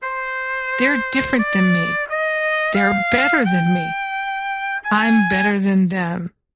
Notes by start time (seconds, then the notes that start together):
0.02 C5
1.38 D5
2.09 D#5
2.74 F5
3.44 G5
4.83 G#5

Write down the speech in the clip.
They're different than me. They're better than me. I'm better than them.